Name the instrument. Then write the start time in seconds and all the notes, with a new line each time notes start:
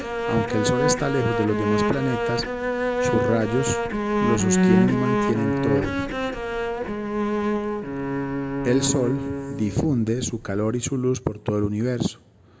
cello
0.00 A#3
0.49 B3
0.99 A#3
1.48 G#3
1.93 A#3
2.45 B3
3.41 A#3
3.91 G#3
4.39 F#3
4.90 G#3
5.34 C#3
5.84 C#4
6.11 C4
6.33 A#3
6.87 G#3
7.82 C#3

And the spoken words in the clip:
Aunque el Sol está lejos de los demás planetas, sus rayos lo sostienen y mantienen todo. El Sol difunde su calor y su luz por todo el universo.